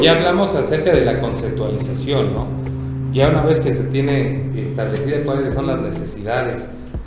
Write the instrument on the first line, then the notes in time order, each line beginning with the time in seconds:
tuba
0.00 G3
0.99 C3
5.09 D3
5.58 E3